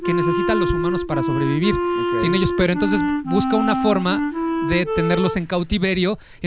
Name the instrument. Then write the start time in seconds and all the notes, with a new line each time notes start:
clarinet
0.00 F4
1.06 E4
1.59 F4
2.71 D4
3.22 C4
4.06 D4
4.31 E4
4.83 A4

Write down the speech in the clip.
que necesita a los humanos para sobrevivir sin ellos, pero entonces busca una forma de tenerlos en cautiverio, y